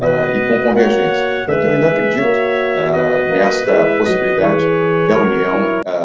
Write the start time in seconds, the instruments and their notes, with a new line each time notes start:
0.00 tuba B3, horn F#4, clarinet B4, trumpet D#5
0.70 tuba A#3, trumpet F#5
0.77 clarinet C#5
1.47 tuba G#3, horn G#4, clarinet B4, trumpet E5
2.17 tuba A#3, horn F#4, clarinet C#5
2.93 tuba B3, clarinet B4, trumpet D#5
3.29 tuba A#3
3.65 tuba G#3, horn E4, trumpet E5
4.03 tuba F#3, horn F#4, trumpet D#5
4.38 tuba E3, horn G#4, trumpet C#5
5.11 tuba F#3, horn F#4, clarinet A#4
5.49 horn E4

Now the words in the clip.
e com convergência. Portanto, eu ainda acredito nesta possibilidade da união